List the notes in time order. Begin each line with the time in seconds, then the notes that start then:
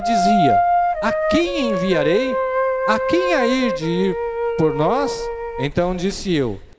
0.00 F5
0.94 D#5
1.44 C#5
1.90 C5
3.80 A#4